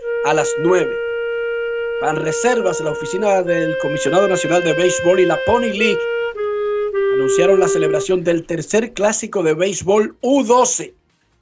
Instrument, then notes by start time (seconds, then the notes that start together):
clarinet
0.00 A#4
3.44 C5
5.76 A#4
6.34 G#4
6.91 G4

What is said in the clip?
a las 9. Van reservas, la oficina del Comisionado Nacional de Béisbol y la Pony League anunciaron la celebración del tercer clásico de béisbol U12.